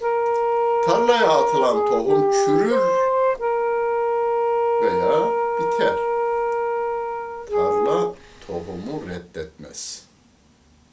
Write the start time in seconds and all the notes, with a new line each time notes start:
0.00 A#4
1.68 G#4
2.01 G4
2.68 C5
3.38 A#4
7.47 G#4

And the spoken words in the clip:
Tarlaya atılan tohum çürür veya biter. Tarla tohumu reddetmez.